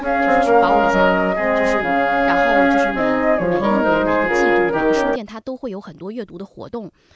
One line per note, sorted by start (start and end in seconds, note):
0.00 0.22 C#4
0.00 1.36 C#4
0.00 0.45 G#4
0.00 0.92 F5
0.26 0.45 C4
0.45 0.67 A#3
0.45 1.35 A#4
0.69 0.92 G#3
0.92 1.37 F#3
0.92 1.82 D#5
1.35 1.81 G#3
1.35 1.81 C4
1.35 3.59 G#4
1.81 2.48 C#3
1.81 2.94 C#4
1.81 2.94 F5
2.51 2.94 C#4
2.94 3.39 C4
2.94 3.39 D#4
2.94 3.38 D#5
3.38 3.59 F3
3.38 3.62 F4
3.38 3.83 C#5
3.59 3.81 G3
3.59 4.25 D#4
3.59 4.05 A#4
3.83 4.28 G#3
3.83 4.28 C5
4.05 4.72 G#4
4.25 4.74 C#3
4.25 4.70 F4
4.25 5.16 A#4
4.72 5.16 D#3
4.72 4.93 D#4
4.72 5.16 G4
4.93 5.16 C#4